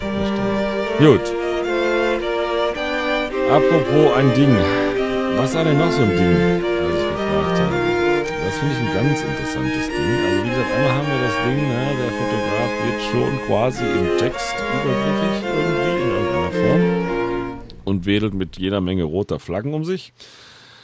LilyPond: <<
  \new Staff \with { instrumentName = "violin" } { \time 4/4 \tempo 4 = 109 d''2~ d''8 dis''8 f''4 | d''4 g''4 c''4 d''4~ | d''4 dis''4 f''2 | d''4 dis''4 f''4 g''4~ |
g''4. gis''8 ais''4 gis''4 | g''4 gis''2.~ | gis''4 f''8 dis''8 f''4 dis''4 | f''4 cis''4 c''8 ais'4. | }
  \new Staff \with { instrumentName = "violin" } { \time 4/4 ais'2. c''4 | ais'4 d''4 g'4 gis'4 | g'2 f'4 a'4 | ais'1~ |
ais'2. c''4 | cis''4 c''2.~ | c''4 gis'4 cis''2 | c''4. ais'8 a'4 f'4 | }
  \new Staff \with { instrumentName = "viola" } { \time 4/4 g'2 f'2~ | f'4 d'4 dis'4 f'8 dis'8 | d'4 c'2 f'4~ | f'4 g'4 f'4 dis'4~ |
dis'2 f'4 dis'4~ | dis'1~ | dis'4 f'4 ais'2 | f'2 dis'8 cis'4. | }
  \new Staff \with { instrumentName = "cello" } { \time 4/4 g4. a8 ais4 a4 | ais4 b4 c'2 | b4 c'4 a4 f4 | ais8 gis8 g8 f8 dis8 d8 dis4~ |
dis4 dis'4 d'4 c'4 | ais4 gis2.~ | gis4 cis'8 c'8 ais8 gis8 g4 | a4 ais4 f4 ais,4 | }
>>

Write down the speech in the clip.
erstaunlich. Gut. Apropos ein Ding. Was war denn noch so ein Ding, als ich gefragt habe? Das finde ich ein ganz interessantes Ding. Also wie gesagt, einmal haben wir das Ding, ne, der Fotograf wird schon quasi im Text übergriffig irgendwie in irgendeiner Form und wedelt mit jeder Menge roter Flaggen um sich.